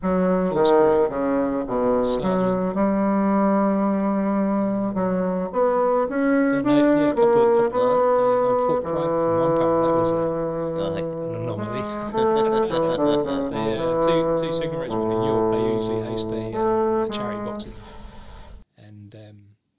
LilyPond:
\new Staff \with { instrumentName = "bassoon" } { \time 4/4 \tempo 4 = 109 fis4 dis4 cis4 b,4 | fis4 g2.~ | g4 fis4 b4 cis'4 | d'4 ais4 b2 |
e1~ | e4 gis4 a4 e8 d8 | cis8 a,8 e2 a,4~ | a,2 a4 gis4 | }